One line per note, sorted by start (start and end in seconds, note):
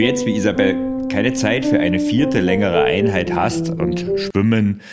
0.00 0.54 B3
0.55 1.62 C4
1.62 2.16 D4
2.19 2.46 C4
2.46 2.72 A#3
2.72 2.97 A3
2.97 3.24 G3
3.25 3.49 F3
3.49 3.76 E3
3.79 4.06 F3
4.06 4.30 G3